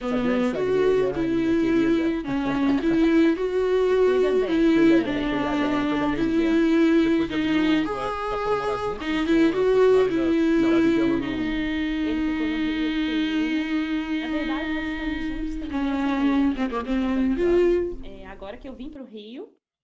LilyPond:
\new Staff \with { instrumentName = "viola" } { \time 4/4 \tempo 4 = 107 b4 fis'4 e'2 | cis'4 e'4 fis'2 | e'4 d'2 e'4~ | e'4 dis'4 gis'2 |
dis'8 e'8 fis'4 e'2 | dis'1~ | dis'1 | cis'4. c'16 ais16 c'4 f'4 | }